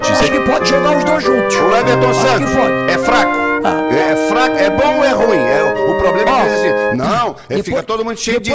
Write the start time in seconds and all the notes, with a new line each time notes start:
0.00 C4 D#4 D5 D#5
0.29 G4 C5
0.59 F3 G#4 D5
0.89 D4 D#5
1.04 F5
1.22 G3 G4 B4 D5
1.53 F4
1.79 C3 D#4 G4 C5
2.39 C4 G4 C5 D#5
3.02 D4 F4 F5
3.32 A#4
3.61 D#4 G5
4.53 D4
4.84 C4 C5
5.18 A#3 G#5
5.46 G#3
5.74 G3 C#5 A#5
6.35 G#3 C5 G#5